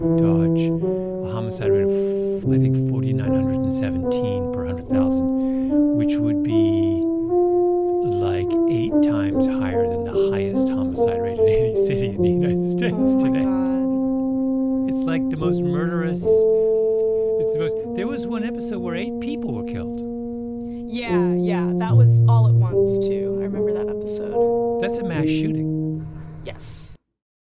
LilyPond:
\new Staff \with { instrumentName = "tuba" } { \time 4/4 \tempo 4 = 74 e4 fis4 g4 c4 | c'4 b4 c'4 d'4 | e'4 f'4. e'8 d'8 c'8 | ais8 g8 c'8 ais8 a8 g8 f4 |
c'2. f4 | a2 ais2~ | ais2 f4 ais,4 | g4 gis4 ais4 dis4 | }